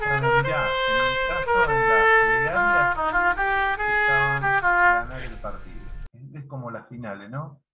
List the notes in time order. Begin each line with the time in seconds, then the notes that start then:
0.00 G#4
0.21 A#4
0.43 C5
1.46 A#4
1.67 A4
2.52 F4
2.95 D#4
3.12 F4
3.36 G4
3.77 G#4
4.41 G4
4.61 F4